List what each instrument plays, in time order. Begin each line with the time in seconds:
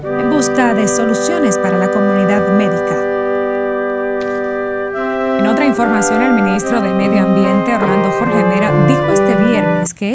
0.00 double bass G3, saxophone B3, trumpet G4, clarinet D5
4.92 double bass C4, saxophone C4, clarinet E5
5.77 double bass B3, saxophone D4, clarinet F5
6.58 double bass C4, saxophone C4, clarinet D#5
7.02 double bass G3
7.40 double bass G#3, trumpet C5
7.83 double bass D#3, saxophone G4
8.23 double bass F3, saxophone G#4, clarinet D5
8.66 double bass D3, saxophone F4
9.02 double bass G3, saxophone G4, trumpet B4
9.47 saxophone D4